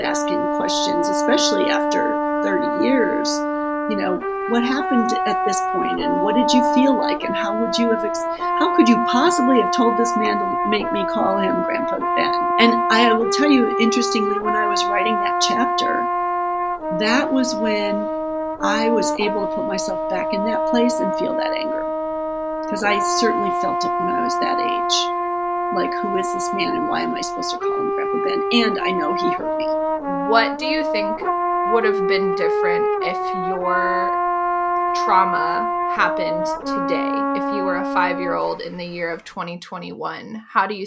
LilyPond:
\new Staff \with { instrumentName = "trombone" } { \time 4/4 \tempo 4 = 50 d'2.~ d'8 g'8 | fis'4 d'4 e'4 f'4~ | f'4 e'4 f'4 g'4 | f'2 dis'4. d'8 |
dis'2. f'4~ | f'2. g'4 | f'8 dis'8 cis'8 dis'8 f'8 g'8 gis'8 fis'8 | f'2 dis'8 cis'4. | }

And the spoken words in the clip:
asking questions, especially after 30 years. You know, what happened at this point and what did you feel like and how would you have ex- how could you possibly have told this man to make me call him grandpa ben and i will tell you interestingly when i was writing that chapter that was when I was able to put myself back in that place and feel that anger. Because I certainly felt it when I was that age. Like, who is this man and why am I supposed to call him Grandpa Ben? And I know he hurt me. What do you think would have been different if your trauma happened today? If you were a five year old in the year of 2021, how do you